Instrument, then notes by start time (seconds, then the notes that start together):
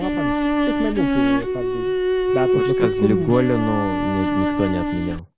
viola
0.00 D4
0.96 C#4
1.41 F#4
3.29 D4